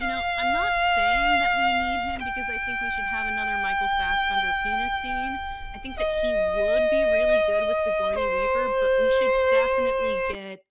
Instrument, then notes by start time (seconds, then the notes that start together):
violin
0.00 F5
2.20 G5
5.97 D#5
8.15 C5